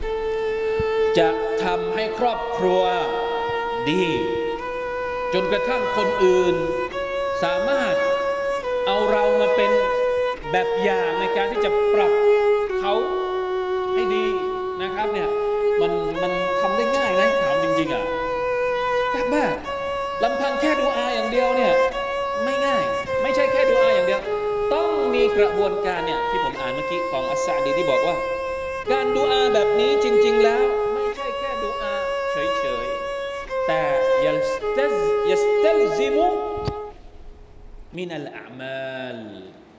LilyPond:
\new Staff \with { instrumentName = "violin" } { \time 4/4 \tempo 4 = 52 a'2 ais'2 | b'2 cis''4. b'8~ | b'4 ais'4 gis'4 fis'4~ | fis'4 gis'4 cis''4. b'8~ |
b'4 cis''4. c''8 cis''4 | c''4 gis'4. ais'8 c''4~ | c''4 gis'2 cis''4~ | cis''4 c''4 gis'2 | }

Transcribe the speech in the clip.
จะทำให้ครอบครัวดีจนกระทั่งคนอื่นสามารถเอาเรามาเป็นแบบอย่างในการที่จะปรับเขาให้ดีนะครับเนี่ยมันมันทำได้ง่ายไหมถามจริง ๆอะยากมากลำพังแค่ดูอาอย่างเดียวเนี่ยไม่ง่ายไม่ใช่แค่ดูอาอย่างเดียวต้องมีกระบวนการเนี่ยที่ผมอ่านเมื่อกี้ของอัสซาดีที่บอกว่าการดูอาแบบนี้จริง ๆ แล้วไม่ใช่แค่ดูอาเฉยๆ แต่ยัสตยัสตลซิมุมินัลอามัล